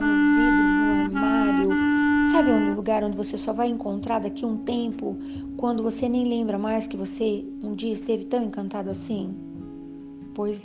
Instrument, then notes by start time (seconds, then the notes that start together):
clarinet
0.00 D4
1.12 C#4
1.66 D4
2.76 C#4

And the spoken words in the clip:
no vidro, no armário, Sabe onde o lugar onde você só vai encontrar daqui um tempo, quando você nem lembra mais que você um dia esteve tão encantado assim? Pois